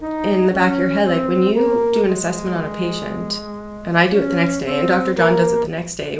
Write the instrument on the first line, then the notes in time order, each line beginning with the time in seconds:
bassoon
0.00 D#4
0.51 C#4
1.03 C4
1.54 A#3
2.05 G#3
4.10 C#4
4.65 C4
5.16 A#3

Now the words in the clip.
in the back of your head like when you do an assessment on a patient and I do it the next day and Dr. John does it the next day.